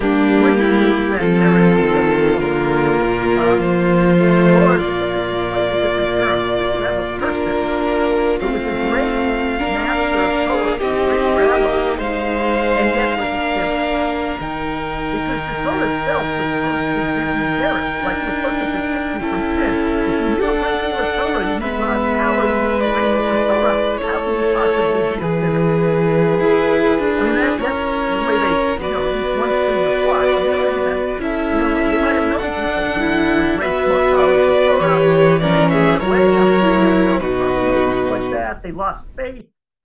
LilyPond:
<<
  \new Staff \with { instrumentName = "violin" } { \time 4/4 \tempo 4 = 50 g'4 a'4 ais'4 c''4 | d''2 ais'4 f''4~ | f''4 dis''4 f''2 | g''1~ |
g''4 fis''4 e''4 d''4 | cis''4 b'2 cis''4 | d''2 e''4 fis''4 | e''8 d''8 cis''8 d''16 e''16 cis''4 b'4 | }
  \new Staff \with { instrumentName = "violin" } { \time 4/4 d'8 e'8 f'2.~ | f'1 | ais'8. gis'16 g'4 c''4 ais'4~ | ais'1 |
a'2 b'2 | a'4 gis'2 ais'4 | b'2 a'2 | b'4. ais'16 gis'16 ais'4 fis'4 | }
  \new Staff \with { instrumentName = "viola" } { \time 4/4 ais4 c'4 ais4. a8 | ais2 d'4 c'4 | d'4 dis'2 d'4 | dis'1 |
e'4 d'4 b4 e'4~ | e'1 | fis'2 e'4 d'8 e'8 | fis'4 g'8 cis'8 fis'8 e'8 dis'4 | }
  \new Staff \with { instrumentName = "cello" } { \time 4/4 g4 f8 dis8 d8 ais,8 f4 | ais,2 ais4 a4 | ais4 c'8 ais8 gis4 ais4 | dis2. d'4 |
cis'4 d'4 gis2 | a4 e4 e'8 d'8 cis'4 | b2 cis'4 d'4 | b4 e4 fis4 b,4 | }
>>